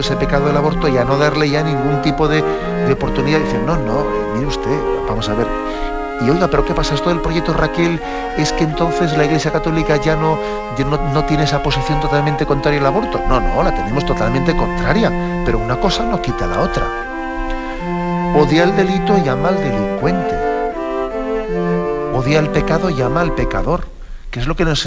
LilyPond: <<
  \new Staff \with { instrumentName = "flute" } { \time 4/4 \tempo 4 = 81 c''2 f''4 dis''4 | cis''4 c''4 ais'4 dis''8. f''16~ | f''8. dis''4 gis''4 fis''4 f''16~ | f''8. dis''2 f''4 g''16~ |
g''8. gis''4 g''4 a''4~ a''16~ | a''4 f''4 g''2 | a''4 g''4 d''4 f''4 | e''4 d''2 c''4 | }
  \new Staff \with { instrumentName = "viola" } { \time 4/4 gis'4 g'4 gis'4 g'8 gis'8 | ais'4 gis'4 g'4 gis'4~ | gis'2~ gis'8. ais'4 gis'16~ | gis'16 ais'8 c''2 cis''4~ cis''16~ |
cis''8. c''2.~ c''16~ | c''2 d''4 c''4~ | c''2 b'4 a'4 | g'8 a'4. g'2 | }
  \new Staff \with { instrumentName = "saxophone" } { \time 4/4 gis8 ais8 c'4 cis'8 c'8 ais4 | dis'2 cis'4 dis'4~ | dis'16 cis'8 dis'2 cis'8 dis'8 f'16~ | f'16 g'8 gis'2. ais'16~ |
ais'8. e'8 f'4 e'8 f'4~ f'16~ | f'2. e'4 | f'4 g'2 c'8 d'8 | e'8 c'8 f'4 b4 e'4 | }
  \new Staff \with { instrumentName = "cello" } { \time 4/4 f4. dis8 cis4 dis8 f8 | g4 gis4 ais4 c'8. cis'16~ | cis'4.~ cis'16 c'4 ais8 c'8 cis'16~ | cis'8. gis2 cis'4 c'16~ |
c'16 ais8 c'2 f4~ f16~ | f4 a4 ais4 c'4 | f4 e8 f8 g4 a8 b8 | c'8 a8 f8 d8 g4 c4 | }
>>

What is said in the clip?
ese pecado del aborto y a no darle ya ningún tipo de, oportunidad. Dicen, no, no, eh, mire usted, vamos a ver, y oiga, pero ¿qué pasa? Esto del proyecto Raquel es que entonces la Iglesia Católica ya no, no, tiene esa posición totalmente contraria al aborto. No, no, la tenemos totalmente contraria, pero una cosa no quita la otra. Odia el delito y al delincuente. Odia el pecado y al pecador, que es lo que nos